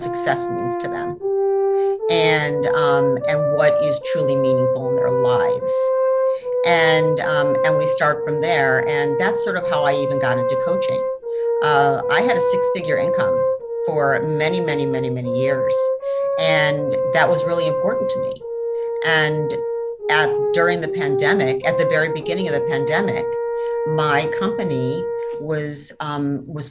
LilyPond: \new Staff \with { instrumentName = "horn" } { \time 4/4 \tempo 4 = 75 f'4. g'4 a'8 b'4 | d''4 c''4 b'4 c''4 | b'4 c''4 ais'2 | c''2 ais'4 b'4 |
c''4 ais'2 c''4 | cis''4 c''2 ais'4~ | ais'4 gis'4 g'4 c''8 ais'16 gis'16 | ais'1 | }